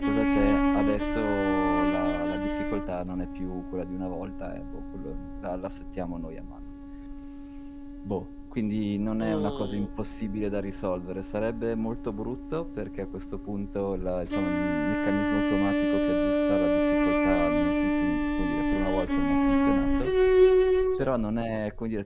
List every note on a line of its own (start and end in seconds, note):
0.00 0.95 C#4
0.99 2.88 D4
2.88 14.30 C#4
14.30 19.06 D4
19.08 20.03 C#4
20.04 21.00 F#4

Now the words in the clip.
cosa c'è? Adesso la, la difficoltà non è più quella di una volta, eh, boh, quello, la, la settiamo noi a mano. Boh, quindi non è una cosa Mm. impossibile da risolvere. Sarebbe molto brutto perché a questo punto la- diciamo, il meccanismo automatico che aggiusta la difficoltà non funziona, come dire, per una volta non ha funzionato, Sì. però non è, come dire,